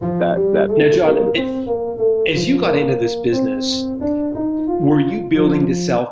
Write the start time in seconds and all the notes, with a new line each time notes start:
0.01 F3
0.35 G3
0.67 A3
1.03 A#3
1.36 C4
1.66 A#3
1.97 A3
2.35 F3
2.64 A#3
3.32 C4
4.00 D4
4.35 D#4
4.67 F4
5.35 F3